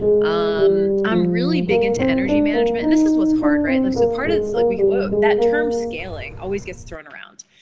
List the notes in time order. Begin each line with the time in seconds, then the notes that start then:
0.00 G#3
0.57 G3
1.10 F3
1.70 A#3
1.98 C4
2.28 D4
2.54 A#3
2.82 D#4
3.41 D4
3.67 C4
3.95 A#3
4.25 G#3
4.54 A#3
4.78 G3
5.10 G#3
5.37 A#3